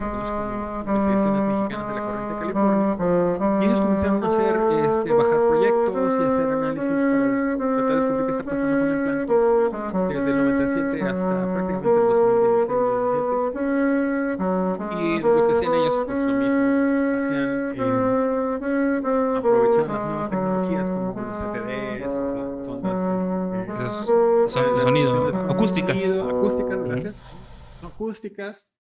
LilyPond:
\new Staff \with { instrumentName = "bassoon" } { \time 4/4 \tempo 4 = 71 gis4 g4 gis4 g8 f8 | g4 a4 ais4 c'4 | cis'4 c'4 cis'4 ais8 gis16 fis16 | cis'4 fis4 ais4 b4 |
cis'4 fis8 gis8 ais8 b8 cis'4~ | cis'4 c'4 cis'8 c'8 ais8 gis8 | fis4 gis4 cis4 fis4 | gis8 ais8 b4 fis4 b,4 | }